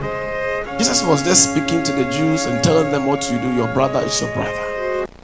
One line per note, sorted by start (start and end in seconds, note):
0.00 0.64 G#3
0.00 4.74 G#4
0.00 0.64 C5
0.00 0.64 D#5
0.65 3.77 C#4
0.65 4.43 C#5
0.65 3.81 F5
3.77 5.04 G#3
3.77 5.06 D#5
4.43 5.06 C5
4.76 5.06 F#4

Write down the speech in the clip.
Jesus was just speaking to the Jews and telling them what you do. Your brother is your brother.